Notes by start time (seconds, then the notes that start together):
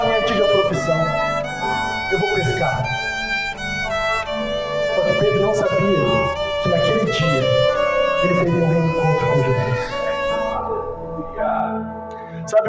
0.00 D5
0.73 E5
1.43 F#5
2.83 G5
3.57 F#5
3.90 E5
4.25 D5
5.65 C#5
6.35 D5
7.07 E5
7.41 D5
7.75 C#5
8.46 B4
9.89 C#5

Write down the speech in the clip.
a minha antiga profissão. Eu vou pescar. Só que Pedro não sabia que naquele dia ele teria um reencontro com Jesus. Sabe